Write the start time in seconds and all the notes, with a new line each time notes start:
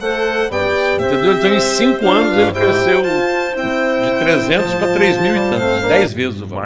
0.00 A3 A4 C5 F#5
0.49 B3 G4 D5 G5
0.98 C4 C5 E5
2.01 D4 F4 F5
2.29 B4
2.52 E4 G4 C5 G5
3.02 F4 A5
3.52 C4 E4 G5
4.55 F3 F4 A5
5.34 G3
5.56 A3 C4 F5
5.81 A#3 D4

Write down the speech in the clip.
Olha só. Entendeu? Então em 5 anos ele Aham. cresceu de 300 para 3 mil e tantos. 10 vezes o valor.